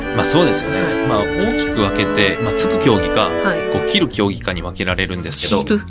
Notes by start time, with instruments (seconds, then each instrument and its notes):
0.00 cello B3 D4, horn G4, violin G5
0.60 cello C#4 E4, horn A4
1.16 cello D4, violin F#5
1.73 cello G#3, horn B4, violin E5
2.32 cello A3 C#4, horn A4
2.90 cello B3 D4, violin D5
3.18 cello E4, horn G#4
3.49 cello A3 F#4, horn A4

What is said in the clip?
まあそうですよね、はい、まあ大きく分けて、まあ、つく競技か、はい、こう切る競技かに分けられるんですけど切る。